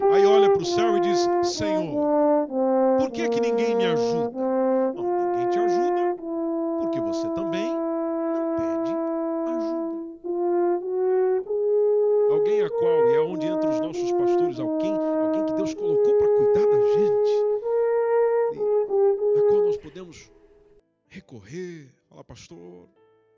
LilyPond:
\new Staff \with { instrumentName = "horn" } { \time 4/4 \tempo 4 = 97 g'4 f'4. dis'8 d'4 | c'4 ais2 c'4 | f'2 e'2~ | e'1~ |
e'8 f'4 fis'4 gis'4.~ | gis'8 ais'4 dis'4 f'4 dis'8~ | dis'4. gis'2~ gis'8~ | gis'8 ais'4. gis'8 g'8 gis'4 | }